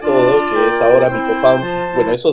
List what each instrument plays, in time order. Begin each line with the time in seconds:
0.00 bassoon D4, clarinet F4, oboe D5, flute A5
0.54 bassoon A#3, flute G5
1.07 bassoon C4, clarinet E4, oboe C5
1.60 bassoon F3, clarinet F4, flute A5
1.91 clarinet E4